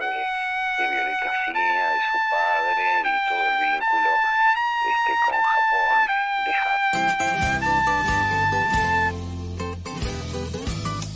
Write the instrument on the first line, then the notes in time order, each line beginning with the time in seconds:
trumpet
0.00 F#5
1.54 A5
3.03 G5
3.80 A5
4.55 A#5
5.32 A5
6.08 G5
7.61 A5